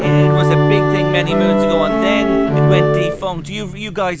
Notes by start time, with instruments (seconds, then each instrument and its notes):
0.00 double bass D3, viola D4, horn F#4, clarinet D5
1.26 double bass G3, horn B4, clarinet E5
1.88 double bass A3, viola C#4, horn A4
2.20 horn G4
2.48 double bass D3, viola A3, horn F#4, clarinet D5